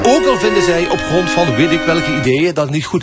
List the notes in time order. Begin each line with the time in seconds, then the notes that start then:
0.00 F#4 C#5 A#5
0.39 F4
0.75 C4 D#4 D#5 G#5
1.52 F#5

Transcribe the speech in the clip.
Ook al vinden zij op grond van weet ik welke ideeën dat het niet goed